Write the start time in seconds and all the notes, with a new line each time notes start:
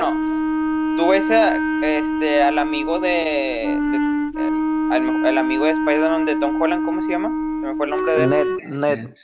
0.00 D#4
3.60 D4
4.31 D#4
7.87 F#4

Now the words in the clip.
bueno, tú ves a, este, al amigo de. de- el, al el amigo de Spider-Man de Tom Holland, ¿cómo se llama? Se me fue el nombre de él. Ned, Ned.